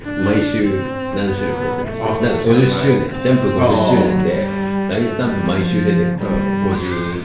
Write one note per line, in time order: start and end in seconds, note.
0.04 0.64 D4
0.64 1.25 C4
1.25 1.87 B3
1.88 2.47 A3
2.47 3.09 B3
3.11 3.71 C4
3.71 4.31 F#3
4.31 4.93 G3
4.94 5.24 A3
5.24 5.55 G3
5.56 6.17 F3
6.19 6.80 G3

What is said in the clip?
毎週何種類も出てるし、あなんかそう50周年、ジャンプ50あ周年で、LINE スタンプ毎週出てるんだよね、50年